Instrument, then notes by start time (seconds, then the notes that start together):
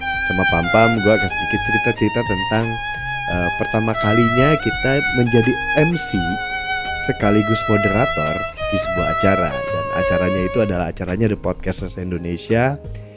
violin
0.00 G5
0.63 F5
0.97 F#5
1.29 G#5
1.96 A#5
2.63 G#5
3.93 E5
4.59 F#5
5.26 G#5
5.93 F#5
7.21 E5
8.57 D#5
8.85 E5
9.50 C#5